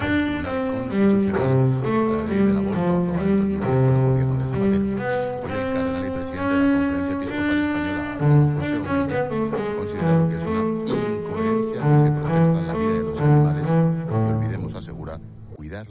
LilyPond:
\new Staff \with { instrumentName = "double bass" } { \time 4/4 \tempo 4 = 132 d'4 c'4 g4 c4 | a4 g4 f4 g4 | c2 g4 b4 | c'2 cis'2 |
d'2 d4 d'8 cis'8 | b8 a8 gis4 e4 a4 | gis4 a4 d4 e4 | a4 d4 e4 a,4 | }